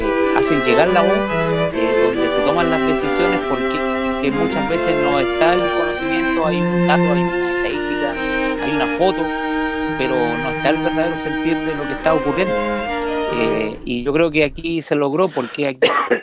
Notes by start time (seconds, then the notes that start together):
0.00 E4 G4 B4
0.21 D4
0.43 C4 E5
0.64 F#4 A4
0.84 G3 G4 B4 D5
1.26 E3 G#4 E5
1.50 D5
1.71 A3 E4 A4 C5
1.94 F4
2.12 B3 E4 G4 D5
2.36 D4
2.55 C4 E5
2.99 B3 D4 F5
3.41 C4 E5
4.27 G#3 G#4 F5
4.49 G3 A#4
4.68 A3 F4 C5
5.14 A#3 D5
5.59 G5
5.97 C4 E4 C5
6.41 F3 F4 A5
7.28 F4
7.72 D4 A#4 A#5
8.12 C4 D#4 G5
8.57 A#3 D4 G#5
8.98 D#4 G5
9.87 D#3
11.14 D#4
11.79 D4
12.01 C4 C5
12.22 A#3
12.44 G#3 F5
12.84 A#3 D4 A#4
13.06 D#5
13.26 D#3 G4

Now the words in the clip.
hacen llegar la voz, donde se toman las decisiones, porque muchas veces no está el conocimiento, hay un dato, hay una estadística, hay una foto, pero no está el verdadero sentir de lo que está ocurriendo. Eh, y yo creo que aquí se logró porque